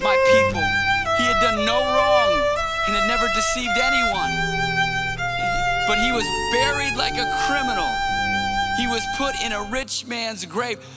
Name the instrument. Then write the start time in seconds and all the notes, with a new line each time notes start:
violin
0.00 C5
0.54 G5
1.05 E5
1.56 D5
2.56 E5
3.65 F5
4.13 G5
5.17 F5
6.20 A#5
6.71 G#5
6.96 G5